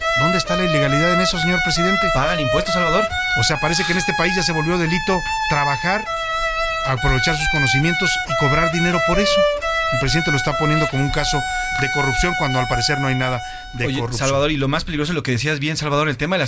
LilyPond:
\new Staff \with { instrumentName = "violin" } { \time 4/4 \tempo 4 = 136 e''4 dis''4 e''4 fis''4 | e''4 dis''4 e''4 fis''4 | gis''2. a''4~ | a''4.~ a''16 e''2 fis''16~ |
fis''8. g''4 fis''4 e''4 fis''16~ | fis''16 e''8 d''4 e''4 fis''4 e''16~ | e''8. fis''2.~ fis''16~ | fis''1 | }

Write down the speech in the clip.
¿Dónde está la ilegalidad en eso, señor presidente? ¿Pagan impuestos, Salvador? O sea, parece que en este país ya se volvió delito trabajar, aprovechar sus conocimientos y cobrar dinero por eso. El presidente lo está poniendo como un caso de corrupción cuando al parecer no hay nada de Oye, corrupción. Salvador, y lo más peligroso es lo que decías bien, Salvador, el tema de la